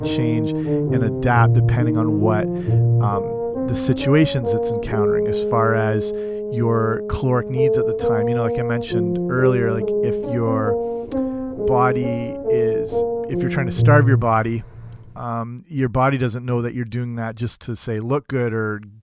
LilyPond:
\new Staff \with { instrumentName = "tuba" } { \time 4/4 \tempo 4 = 135 dis4. d8 c4 ais,4 | dis4 f4 ais,4 ais4 | c'4 cis'4 ais4 gis4~ | gis1~ |
gis4 a4 ais2 | f4 g4 gis4 cis'8 c'8 | ais4 c'4 gis4 cis'4 | a4 ais4 f4 ais,4 | }